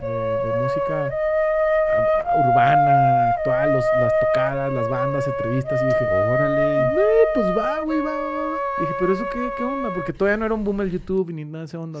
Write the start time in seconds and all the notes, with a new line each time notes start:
0.00 C#5
1.09 D#5
2.23 F5
3.37 D#5
4.50 C#5
5.63 D#5
7.87 C#5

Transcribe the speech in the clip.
de- de música urbana, actual, los, las tocadas, las bandas, entrevistas? Y dije, Órale. "Eh, pues va, güey, va, va, va. Dije, pero eso qué, qué onda? Porque todavía no era un boom el YouTube ni nada de esa onda.